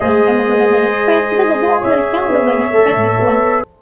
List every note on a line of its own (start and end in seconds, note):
0.00 1.82 G#3
0.00 2.72 G#4
0.00 1.79 C5
0.00 1.81 D#5
1.79 2.28 C#4
1.79 3.61 C#5
1.79 3.64 E5
2.28 2.71 B3
2.71 3.16 A3
2.71 3.64 A4
3.20 3.64 B3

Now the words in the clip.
Orang emang udah gak ada space. Kita gak bohong dari siang udah gak ada space gitu kan